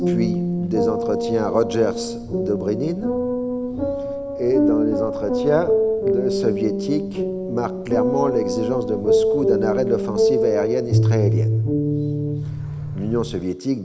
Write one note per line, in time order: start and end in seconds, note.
0.00 0.74 F3
0.74 2.24 A#3
2.31 3.02 F#3
3.02 3.77 B3
3.77 4.52 C#4
4.52 4.90 D4
4.91 5.27 C#4
5.27 5.65 B3
5.65 6.01 A3
6.01 7.14 G3
7.14 7.89 F#3
7.90 9.02 B3
9.04 9.41 A3
9.41 10.14 G3
10.14 10.89 A3
10.90 11.65 A2
11.65 12.40 D3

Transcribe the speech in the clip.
puis des entretiens Rogers de Brennin, et dans les entretiens, le soviétique marque clairement l'exigence de Moscou d'un arrêt de l'offensive aérienne israélienne. L'Union soviétique,